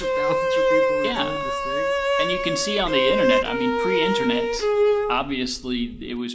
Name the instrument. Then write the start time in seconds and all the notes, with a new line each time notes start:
violin
0.00 C5
1.14 C#5
2.87 C5
3.45 A#4
4.60 G#4